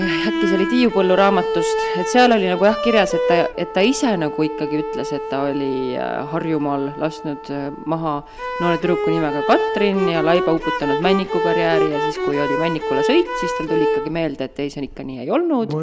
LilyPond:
\new Staff \with { instrumentName = "violin" } { \time 4/4 \tempo 4 = 136 e'2 a'2~ | a'2 d''4 b'4 | a'1~ | a'1~ |
a'2. b'4 | gis'4 a'4. g'8 fis'4 | b'8 a'8 g'8 a'4 g'8 a'8 fis'8 | b'4 a'4 b'4 a'4 | }